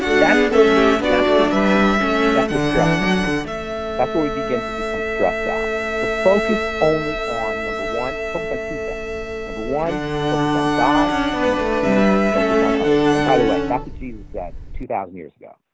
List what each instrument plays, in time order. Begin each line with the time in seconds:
0.00 viola A3, cello D4, violin F#4 F#5
0.26 viola B3, violin G#4
0.51 cello A3, viola C#4, violin A4 E5
0.75 violin G4
0.99 cello B3, viola D4, violin F#4 D5
1.26 cello A3
1.50 cello G3, violin B4 E5
1.97 cello A3, viola C#4, violin A4
2.47 cello D3, viola D4, violin F#5
2.75 cello E3
2.98 cello F#3
3.26 cello D3
3.44 cello A3, viola C#4, violin E5
9.86 cello D3, viola D4, violin F#5
10.84 cello D4
11.10 cello C#4
11.32 cello B3, violin B4
11.58 cello A3
11.82 cello G3, violin E5
12.32 cello A3, viola C#4, violin A4
12.79 cello D3, viola D4, violin F#5
13.34 viola C#4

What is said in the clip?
That's where we. That's where we begin to. That's where stress comes from. That's where we begin to become stressed out. So focus only on number one. Focus on two things. Number one, focus on God, and number two, focus on others. And by the way, that's what Jesus said 2,000 years ago.